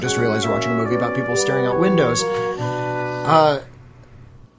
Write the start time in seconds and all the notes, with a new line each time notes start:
0.00 G#3 C#4 F#4 F#5
0.43 A#3 E5
0.85 B3 D5
1.29 G3 B3 G4
1.70 E3 C#5
2.15 F#3 A#3 F#4
2.56 B2 D4 B4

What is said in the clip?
just realize you're watching a movie about people staring out windows. Uh,